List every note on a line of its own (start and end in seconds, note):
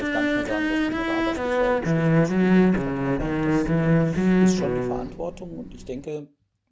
0.00 0.46 D4
0.48 0.92 D#4
0.92 1.36 E4
1.36 1.82 B3
1.85 2.28 E3
2.28 2.74 F#3
2.76 3.19 C#3
3.19 3.65 D#3
3.67 4.12 E3
4.16 4.58 F#3
4.58 5.04 B2